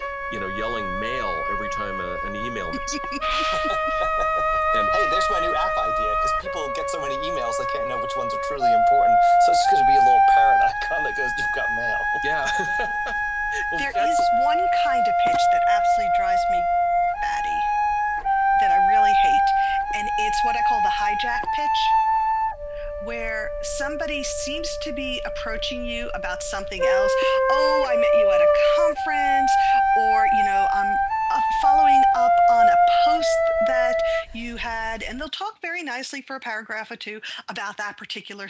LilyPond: \new Staff \with { instrumentName = "flute" } { \time 4/4 \tempo 4 = 56 cis''2. dis''4~ | dis''2 cis''2 | f''4 g''4 gis''2~ | gis''4 f''2. |
gis''4 g''4. gis''4. | a''4 d''2.~ | d''4 c''4 d''4 g''4~ | g''4 a''8 g''8 f''4 e''4 | }